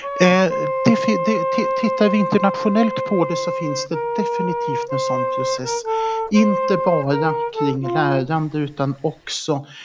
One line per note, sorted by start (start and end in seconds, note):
0.00 0.48 C#5
0.48 3.89 C5
3.90 4.87 A#4
4.87 5.60 C5
5.62 5.81 A#4
5.81 6.30 A4
6.32 7.06 C5
7.09 7.52 A#4
7.52 7.76 A4
7.78 8.27 F4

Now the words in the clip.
Eh, det, det, tittar vi internationellt på det så finns det definitivt en sån process. Inte bara kring lärande utan också